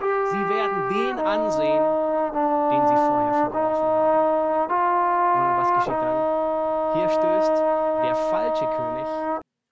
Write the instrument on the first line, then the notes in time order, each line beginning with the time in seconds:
trombone
0.00 G4
1.16 D#4
2.33 D4
3.53 D#4
4.68 F4
5.88 D#4